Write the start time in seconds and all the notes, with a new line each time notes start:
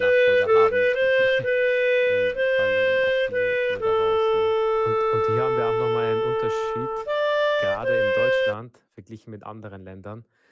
0.00 B4
0.46 A4
0.71 B4
0.94 C5
1.43 B4
2.35 C5
3.31 B4
3.79 A4
7.06 D5
7.82 C5